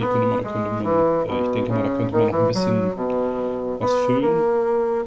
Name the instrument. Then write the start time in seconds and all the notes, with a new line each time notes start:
bassoon
0.00 B3
0.44 G#3
0.83 E3
1.27 B2
1.68 C#3
2.12 D#3
2.30 E3
2.54 F#3
2.95 B2
3.80 B3
4.21 A#3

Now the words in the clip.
Ich, könnte mal, da könnte man, äh, ich denke mal, da könnte man noch ein bisschen was füllen.